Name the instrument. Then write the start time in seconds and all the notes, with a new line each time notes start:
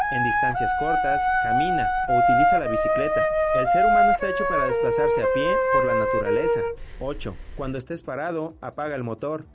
flute
0.00 G#5
0.53 F#5
2.07 F5
2.61 D#5
3.64 F5
4.19 C#5
4.68 A#4
5.22 C5
6.24 A#4